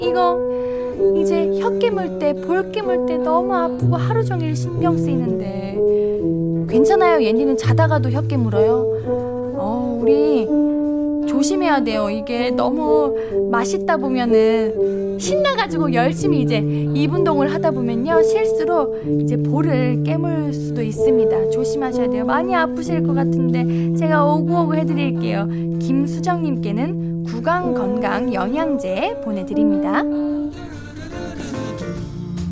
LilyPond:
\new Staff \with { instrumentName = "tuba" } { \time 4/4 \tempo 4 = 63 b4 g4 fis4 b4 | b,4 e8 fis8 gis8 e8 a4 | a,4 a8 b8 cis'8 a8 d'4~ | d'8 cis'8 b8 a8 g4 a8 g8 |
fis8 e8 d4 g4 a4 | d2 a4 b4 | e1~ | e4 b4 cis'4 d'4 | }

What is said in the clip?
이거, 이제 혀 깨물 때, 볼 깨물 때 너무 아프고 하루 종일 신경 쓰이는데. 괜찮아요. 옌디는 자다가도 혀 깨물어요. 어, 우리 조심해야 돼요. 이게 너무 맛있다 보면은 신나가지고 열심히 이제 입운동을 하다 보면요. 실수로 이제 볼을 깨물 수도 있습니다. 조심하셔야 돼요. 많이 아프실 것 같은데 제가 오구오구 해드릴게요. 김수정님께는 구강 건강 영양제 보내드립니다.